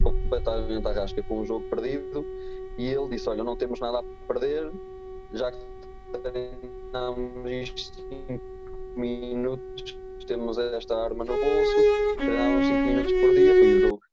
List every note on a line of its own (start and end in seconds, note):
0.00 11.28 F#4
11.28 12.15 G#4
12.19 13.04 C#4
13.04 13.91 F#4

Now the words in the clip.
completamente à rasca com um jogo perdido, e ele disse: Olha, não temos nada a perder, já que treinámos isto 5 minutos, temos esta arma no bolso, treinávamos 5 minutos por dia. Foi o jogo